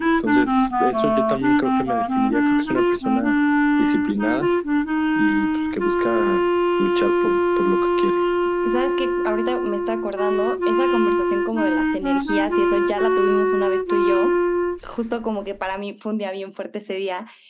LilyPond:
\new Staff \with { instrumentName = "clarinet" } { \time 4/4 \tempo 4 = 130 e'8 d'8 c'8 b8 a4 d'8 c'8 | ais8 c'8 d'8. dis'16 f'8 c'8 d'4~ | d'4 dis'8 f'8 d'8 dis'4.~ | dis'8 f'2.~ f'8~ |
f'1~ | f'2 fis'4 f'4~ | f'4 dis'4 cis'8 dis'8 f'4 | fis'2 f'2 | }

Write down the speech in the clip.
Entonces, eso yo también creo que me definiría, creo que es una persona disciplinada y pues que busca luchar por, por lo que quiere. Sabes que ahorita me está acordando esa conversación como de las energías y eso ya la tuvimos una vez tú y yo. Justo como que para mí fue un día bien fuerte ese día,